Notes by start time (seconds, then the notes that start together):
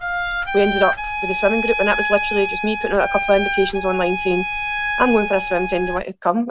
0.00 F5
0.45 G5
0.96 G#5
2.98 G5
3.73 G#5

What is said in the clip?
we ended up with the swimming group. And that was literally just me putting out a couple of invitations online saying, I'm going for a swim, send want to come.